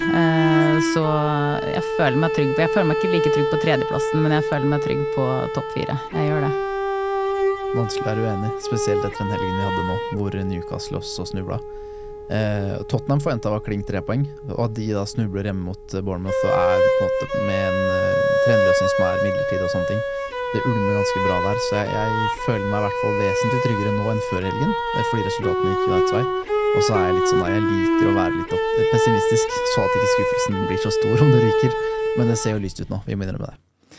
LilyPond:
\new Staff \with { instrumentName = "violin" } { \time 4/4 \tempo 4 = 59 e'4 a'2.~ | a'2 g'2~ | g'8 gis'8 ais'4 gis'2~ | gis'1 |
c''4 cis''2. | b'4. ais'8 b'2 | ais'4 fis'4 gis'8 fis'8 e'4 | a'4 b'4 a'2 | }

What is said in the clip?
Eh, Så jeg føler meg trygg på Jeg føler meg ikke like trygg på tredjeplassen, men jeg føler meg trygg på topp fire. Jeg gjør det. Vanskelig å være uenig, spesielt etter den helgen vi hadde nå, hvor Newcastle også snubla. Eh, Tottenham forventa var klink tre poeng, og at de da snubler hjemme mot Bournemouth og er på en måte med en uh, trenerløsning som er midlertidig og sånne ting, det ulmer ganske bra der. Så jeg, jeg føler meg i hvert fall vesentlig tryggere nå enn før helgen, eh, fordi resultatene gikk Uniteds vei. Og så er jeg litt sånn, jeg liker å være litt pessimistisk, så at ikke skuffelsen blir så stor om det ryker. Men det ser jo lyst ut nå, vi må innrømme det.